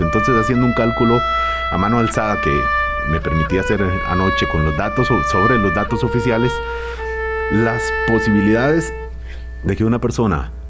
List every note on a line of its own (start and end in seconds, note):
0.00 0.53 D5
0.53 2.13 E5
2.14 3.21 D5
3.21 3.48 C#5
3.49 3.75 B4
3.76 4.81 C#5
4.81 5.88 D5
5.88 6.95 A#4
6.96 9.11 A4